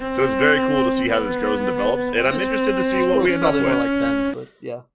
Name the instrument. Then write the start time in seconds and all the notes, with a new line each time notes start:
cello
0.00 C4
1.08 B3
2.17 C4
3.26 C#4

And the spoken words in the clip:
So it's very cool to see how this grows and develops, and I'm This- interested to see what we end up probably with. more like ten, but yeah.